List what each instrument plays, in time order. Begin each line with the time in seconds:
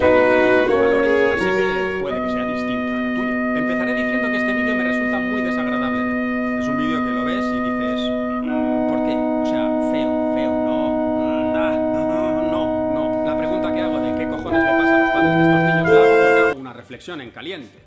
0.00 tuba B3, horn D#4, violin F#4, trumpet B4
0.68 tuba A#3, horn C#4, trumpet C#5
1.03 violin G#4
1.36 tuba F#3, horn F#4, violin A#4
2.07 tuba B3, violin B4, trumpet D#5
8.42 horn D#4, trumpet F#5
14.48 tuba E4, horn E4, trumpet G5
15.17 tuba E3
15.83 tuba A3, violin C5, trumpet F5